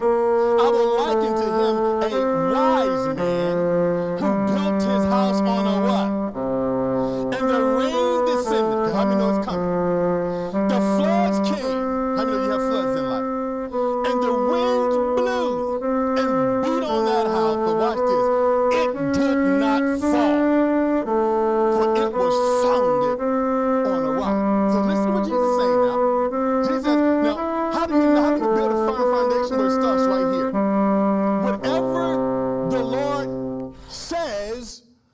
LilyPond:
\new Staff \with { instrumentName = "bassoon" } { \time 4/4 \tempo 4 = 57 ais4 a4 c'4 f4 | g2 c4 c'8 b8 | a8 g8 f4 g4 c'4~ | c'4 b2 c'4 |
a4 b4 cis'4 d'4 | a4 b4 c'4 g4 | b4 c'8 d'8 e'8 d'8 a8 b8 | c'4 g4 c2 | }